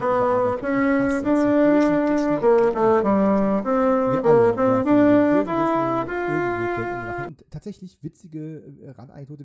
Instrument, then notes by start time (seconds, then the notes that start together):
bassoon
0.00 B3
0.62 C#4
1.23 D4
2.41 A#3
2.74 A3
3.02 G3
3.63 C4
4.22 A#3
4.56 C4
4.84 D4
5.45 E4
6.07 F4